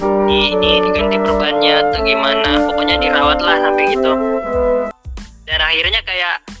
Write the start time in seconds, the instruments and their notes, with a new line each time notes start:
0.00 bassoon G3, horn D4 G4, flute A#4
0.49 bassoon F#3, horn A4, flute D5
0.97 bassoon G3, horn A#4, flute E5
1.44 bassoon D3, horn A4, flute F5
1.95 bassoon A3, horn C#4, flute E5
2.44 bassoon D4, horn D4, flute F5
2.96 bassoon C4
3.43 bassoon B3, horn G4, flute G5
3.92 horn C4, bassoon C4, flute E5
4.17 horn A4
4.42 bassoon G#3, horn B3 B4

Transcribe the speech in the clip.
Di ini diganti perbannya atau gimana. Pokoknya dirawat lah sampai gitu. Dan akhirnya kayak